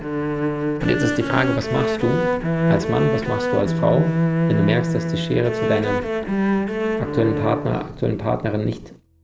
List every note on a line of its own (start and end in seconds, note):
0.00 0.81 D3
0.83 1.20 D4
1.20 1.60 C#4
1.62 2.00 A3
2.00 2.40 B3
2.42 2.82 E3
2.82 3.22 A3
3.25 3.65 B3
3.65 5.44 E3
5.44 5.83 A3
5.83 6.02 B3
6.02 6.22 A3
6.27 6.67 G3
6.67 7.02 A3
7.02 7.83 D3